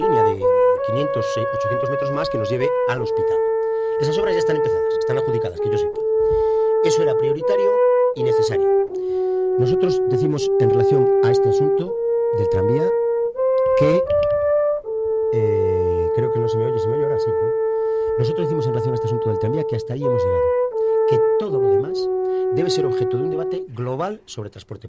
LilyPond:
\new Staff \with { instrumentName = "horn" } { \time 4/4 \tempo 4 = 81 a'8 b'8 cis''2~ cis''8 b'8 | a'2.~ a'8 gis'8 | a'2 b'4 a'8 g'8 | fis'2 g'2 |
ais'2 c''4 d''4 | a'1~ | a'2. b'4 | a'4 g'8 fis'2~ fis'8 | }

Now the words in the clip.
línea de 500, 800 metros más que nos lleve al hospital. Esas obras ya están empezadas, están adjudicadas, que yo sepa. Eso era prioritario y necesario. Nosotros decimos en relación a este asunto del tranvía que eh, creo que no se me oye, se me oye ahora sí, ¿no? Nosotros decimos en relación a este asunto del tranvía que hasta ahí hemos llegado, que todo lo demás debe ser objeto de un debate global sobre transporte